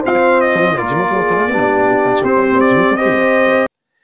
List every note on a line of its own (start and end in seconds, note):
0.00 0.76 C4
0.00 0.76 F4
0.00 0.73 C5
0.00 0.41 F5
0.41 0.77 D#5
0.76 1.48 A#3
0.76 1.49 F4
0.76 1.13 A#4
0.76 2.23 D5
1.13 1.49 G#4
1.48 2.21 B3
1.48 2.23 D4
1.48 2.97 G4
2.22 3.66 C4
2.22 2.96 C4
2.22 2.60 C5
2.60 2.96 D5
2.96 3.66 G4
2.96 3.66 C5
2.96 3.66 D#5